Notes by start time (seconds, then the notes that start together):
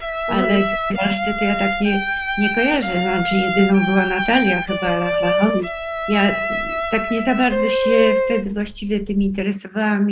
0.00 E5
0.95 F5
1.84 G5
2.81 F5
3.73 G5
4.67 D5
5.62 E5
7.50 C5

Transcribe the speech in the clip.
ale w Polsce to ja tak nie, nie kojarzę. Znaczy jedyną była Natalia chyba Lachlachowicz. Ja tak nie za bardzo się wtedy właściwie tym interesowałam